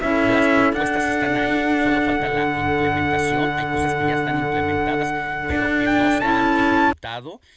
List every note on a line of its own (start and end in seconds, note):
0.00 0.72 C#4
0.00 0.75 E4
0.00 6.93 A4
0.00 0.73 E5
0.72 2.19 D4
0.72 6.23 D4
0.72 5.85 F#5
2.20 5.49 D3
5.49 6.21 D4
5.85 6.20 G5
6.20 6.93 C#4
6.20 6.93 E4
6.20 6.93 A5